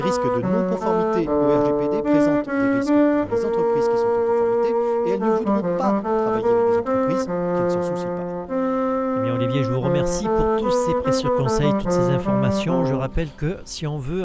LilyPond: \new Staff \with { instrumentName = "bassoon" } { \time 4/4 \tempo 4 = 147 b4 fis4 a4 d4~ | d4 d'4 cis'4 d'4 | ais1~ | ais8. a8 g8 f8 g8 a4 ais16~ |
ais8. c'4 f2~ f16~ | f8. c'2.~ c'16 | f4 a4 b4 c'8 b8 | a8 g8 f4 g4 c4 | }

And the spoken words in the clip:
risques de non-conformité au RGPD présentent des risques pour les entreprises qui sont en conformité et elles ne voudront pas travailler avec des entreprises qui ne s'en soucient pas. Eh bien Olivier, je vous remercie pour tous ces précieux conseils, toutes ces informations. Je rappelle que si on veut